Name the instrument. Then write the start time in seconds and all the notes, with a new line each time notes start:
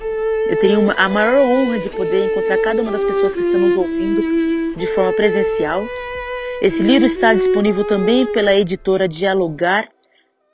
viola
0.00 A4
0.93 B4
1.93 A4
2.85 G4
3.34 F4
3.79 E4
4.78 A4
5.71 B4
6.68 E4
7.15 F#4
7.63 G#4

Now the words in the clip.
Eu teria uma, a maior honra de poder encontrar cada uma das pessoas que estão nos ouvindo de forma presencial. Esse livro está disponível também pela editora Dialogar.